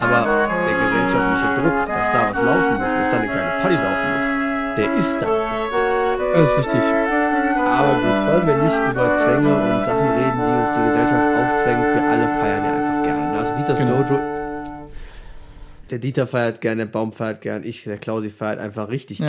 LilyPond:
<<
  \new Staff \with { instrumentName = "flute" } { \time 4/4 \tempo 4 = 129 cis''2 ais'4 gis'4 | dis''4 fis''2 e''4~ | e''1~ | e''16 fis''4 d''4 e''4 fis''8.~ |
fis''4~ fis''16 e''2 d''8.~ | d''16 e''2 fis''4.~ fis''16~ | fis''1~ | fis''1 | }
  \new Staff \with { instrumentName = "oboe" } { \time 4/4 f'8 fis'8 gis'4. fis'4 f'8 | gis'4 fis'4 gis'2~ | gis'2.~ gis'16 cis''8.~ | cis''4~ cis''16 b'4 a'4.~ a'16~ |
a'16 b'2 a'8 g'8 fis'8.~ | fis'16 b'4 a'2~ a'8.~ | a'1~ | a'1 | }
  \new Staff \with { instrumentName = "clarinet" } { \time 4/4 gis4. cis'2~ cis'8 | b4 cis'4 dis'4 cis'4~ | cis'2~ cis'16 e'4 a'8.~ | a'16 fis'2 e'4 d'8.~ |
d'2~ d'16 cis'4 d'8.~ | d'4~ d'16 cis'4 d'4.~ d'16~ | d'1~ | d'1 | }
  \new Staff \with { instrumentName = "bassoon" } { \time 4/4 cis8 dis8 f4 fis4 cis4 | gis4 ais4 c'4 cis'4 | cis2~ cis16 cis'4 a8.~ | a16 ais4 b4 cis'4 d'8 cis'16~ |
cis'16 b8 a8 g4 a4 b8 a16~ | a16 g4 a4 d4.~ d16~ | d1~ | d1 | }
>>